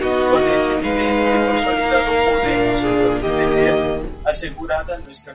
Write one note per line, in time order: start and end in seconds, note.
0.00 0.39 B3
0.00 2.40 D#4
0.00 0.80 F#4
0.00 0.82 D#5
0.39 0.79 A#3
0.82 1.62 G#3
0.82 1.61 B4
0.82 3.21 F5
1.61 2.42 A#3
1.61 2.81 A#4
2.42 3.22 A#2
2.42 3.23 D4
2.81 3.21 G#4
3.21 4.02 D#3
3.21 4.06 A#3
3.21 4.01 G4
3.21 4.01 D#5